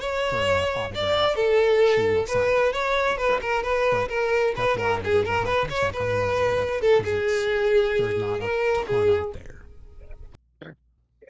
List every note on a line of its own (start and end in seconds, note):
0.00 0.91 C#5
0.94 1.35 D5
1.35 2.26 A4
2.28 2.72 B4
2.72 3.17 C#5
3.17 3.40 B4
3.41 3.63 A#4
3.63 4.08 B4
4.08 4.54 A#4
4.55 4.77 B4
4.77 5.00 A#4
5.04 5.25 G#4
5.25 5.45 A#4
5.45 5.67 B4
5.69 5.92 C#5
5.93 6.81 B4
6.81 7.03 A4
7.05 8.40 G#4
8.40 8.85 A#4
8.87 9.32 G#4